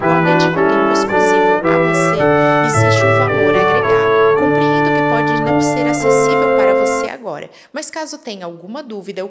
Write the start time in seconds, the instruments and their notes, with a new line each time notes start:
0.00 tuba E3, trombone E4, horn G4, trumpet B4
0.23 trombone D4, horn F#4
0.54 tuba G3, trombone C#4, horn E4, trumpet A4
1.08 tuba F#3, trombone D4, horn A4, trumpet D5
1.61 tuba E3, trombone G4, horn B4, trumpet E5
1.90 horn C#5
2.15 tuba D3, trombone A4, horn D5, trumpet F#5
2.73 tuba A2, horn C#5, trumpet E5
2.99 trombone G4
3.27 tuba D3, horn A4, trumpet D5
3.54 tuba F#3, trombone F#4
3.82 tuba A3, trombone E4, trumpet C#5
4.35 tuba D3, trombone D4, trumpet D5
5.45 tuba D4, trumpet F5
6.00 tuba A3, trombone C4, horn C5